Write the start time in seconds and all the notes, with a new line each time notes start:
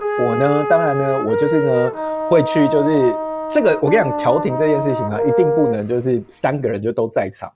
0.00 G#4
1.28 A#4
1.92 D#4
3.83 D4
4.47 D#4
5.14 A#3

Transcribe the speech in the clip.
我呢，当然呢，我就是呢。会去就是这个，我跟你讲，调停这件事情啊，一定不能就是三个人就都在场。